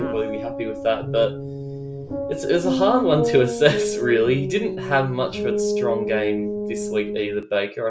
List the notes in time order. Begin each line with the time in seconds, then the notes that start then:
0.00 C#4
1.01 C#3
2.10 C#4
2.62 C4
3.15 A#3
3.70 G#3
4.26 F#3
5.33 G#3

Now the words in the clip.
he'll probably be happy with that. But it's, it was a hard one to assess, really. He didn't have much of a strong game this week either, Baker.